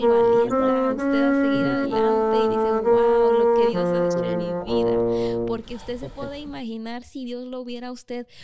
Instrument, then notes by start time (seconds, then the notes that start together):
bassoon
0.00 A#3
0.49 C4
0.96 C#4
1.90 A3
2.83 A#3
3.72 F3
4.66 A#2